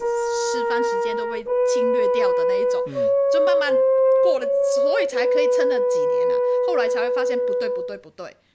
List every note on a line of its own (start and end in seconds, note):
0.00 1.44 A#4
1.45 2.92 B4
2.92 3.65 C#5
3.65 4.38 C5
4.38 5.11 C#5
5.11 8.03 B4